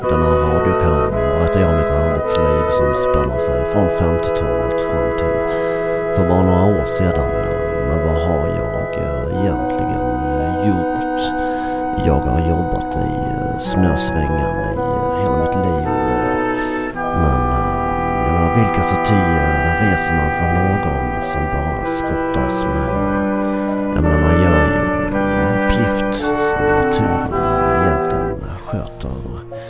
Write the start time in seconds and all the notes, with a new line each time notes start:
0.00 B3 F#4 B4 D#5
0.58 A3
1.10 G#3 G#4 E5
2.17 B3 A4 D#5
2.75 F#4
3.27 E3 G#4 E5
9.29 B3 D#4 F#5
13.64 F#3 E4 G#5
14.22 E3
14.73 B3 F#5
15.81 B2 D#4 A4
16.37 E5
16.92 E3 B3 G4
21.82 E4 B4
22.36 F#3
22.90 G3 D4
24.01 F#3 A4 D5
25.09 G3 G4 B4
26.19 D3 F#4 A4
26.74 C4
27.28 E3 B3 E4 G4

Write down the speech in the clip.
I den här radiokanalen berättar jag om mitt arbetsliv som spänner sig från 50-talet fram till för bara några år sedan. Men vad har jag eh, egentligen eh, gjort? Jag har jobbat i eh, snösvängen i hela mitt liv. Men jag menar vilka statyer reser man för någon som bara skottar snö? Jag menar man gör ju en uppgift som naturen eh, egentligen sköter